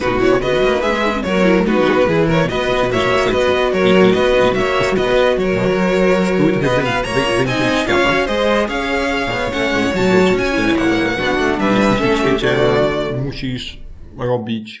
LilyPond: <<
  \new Staff \with { instrumentName = "violin" } { \time 4/4 \tempo 4 = 145 b'8 cis''8 dis''4 e''4 cis''4 | b'4. cis''8 dis''4 e''4 | dis''4 cis''4 dis''4 e''4 | dis''4 cis''2. |
dis''8 f''8 ais''4 gis''4 f''4 | dis''4 f''2 fis''4 | a''4 gis''4 fis''2 | e''2 d''2 | }
  \new Staff \with { instrumentName = "violin" } { \time 4/4 fis'4 b'2 ais'4 | fis'4 gis'8 ais'8 b'4 cis''4 | b'4 ais'4 b'4 cis''4 | b'4 ais'2. |
b'4 cis''4 dis''4 cis''4 | c''4 cis''2.~ | cis''2. fis'4 | b'4 a'8 g'8 fis'2 | }
  \new Staff \with { instrumentName = "viola" } { \time 4/4 dis'8 e'8 fis'4 gis'4 fis'8 e'8 | dis'4 e'4 fis'2~ | fis'1~ | fis'1~ |
fis'4. f'8 dis'4 f'8 fis'8 | gis'2. cis'4 | fis'4. e'4. d'4~ | d'4 cis'4 a2 | }
  \new Staff \with { instrumentName = "cello" } { \time 4/4 b,4 b8 ais8 gis4 fis4 | b4 e4 b4 ais4 | b4 fis4 b4 ais4 | b4 fis2. |
b4 ais4 c'4 cis'4 | gis4 cis'4. b8 a8 gis8 | fis4 cis'4 ais4 b8 a8 | g4 a4 d2 | }
>>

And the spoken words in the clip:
są zasady, że może, może, powie, może powiedzieć rzeczy, co ci, co ci leży na sercu i, i, ich, i ich posłuchać. A? Spróbuj trochę zejść, zej- zejść do ich świata. A w sensie to jest niby oczywiste, ale jesteś w ich świecie, musisz robić